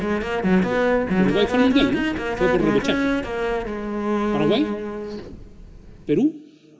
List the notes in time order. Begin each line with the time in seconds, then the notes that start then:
0.00 G#3
0.21 A#3
0.43 F#3
0.62 B3
1.09 F#3
1.29 A#3
1.49 B3
1.71 C#4
1.93 D#4
2.17 A#3
2.37 B3
2.59 G#3
2.81 C#4
3.23 A#3
3.65 G#3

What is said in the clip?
Ok. Uruguay fue al Mundial, ¿no? Fue por repechaje. ¿Paraguay? ¿Perú?